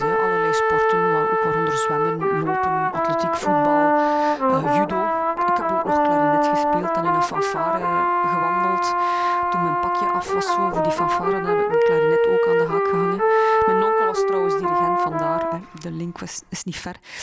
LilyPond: \new Staff \with { instrumentName = "trombone" } { \time 4/4 \tempo 4 = 123 a'1~ | a'8 g'8 fis'4 e'4 d'4~ | d'4 c'8 d'8 e'4 f'8 e'8 | d'2 e'8 f'8 g'8 e'8 |
f'1~ | f'4 g'8 f'8 dis'8 f'8 g'8 gis'8 | ais'2 g'4 a'4~ | a'4 g'4 f'4 e'4 | }